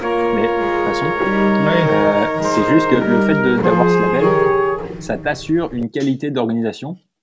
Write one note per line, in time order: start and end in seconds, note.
0.00 0.59 A#3
0.00 1.20 F4
0.00 3.62 A#4
0.00 2.42 C#5
0.59 1.19 G#3
1.22 1.81 G3
1.22 3.60 D#4
1.81 2.40 D#3
2.40 2.99 G#3
2.40 3.00 C5
2.99 3.59 G3
2.99 3.60 A#4
3.60 4.20 F3
3.60 4.20 G#4
3.60 4.83 G#4
3.60 4.20 C5
4.20 4.80 D#3
4.20 4.80 G4
4.20 4.80 C#5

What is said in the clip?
Mais passons. Euh, c'est juste que le fait d'avoir ce label, ça t'assure une qualité d'organisation